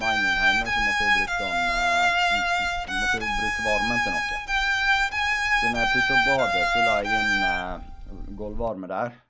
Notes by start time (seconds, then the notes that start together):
0.00 G5
0.66 G#5
1.27 F5
2.88 F#5
3.20 G#5
4.47 G5
5.11 G#5
5.74 G5
6.38 F5
7.04 G5